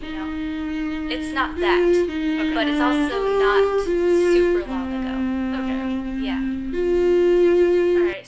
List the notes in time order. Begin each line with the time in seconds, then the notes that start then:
0.02 D#4
1.56 F4
2.08 D#4
2.59 D4
3.10 G4
3.86 F4
4.66 C4
6.73 F4